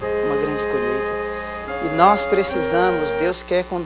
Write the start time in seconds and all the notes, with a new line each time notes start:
0.00 G#3 G#4 C5 D#5
1.66 C#4 C#5 F5
2.49 C4 A#4 G5
2.70 A#3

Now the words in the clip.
uma grande colheita. E nós precisamos, Deus quer,